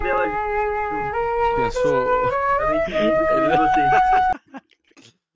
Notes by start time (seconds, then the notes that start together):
0.00 G#4
1.12 A#4
1.74 B4
2.30 C#5
2.59 D#5
2.73 E5
2.91 D#5
3.48 F#5